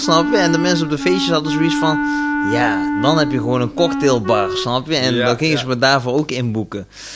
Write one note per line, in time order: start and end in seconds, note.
0.00 0.93 D4
0.95 1.40 C#4
1.40 3.72 D4
3.72 4.19 C#4
4.20 4.67 F#4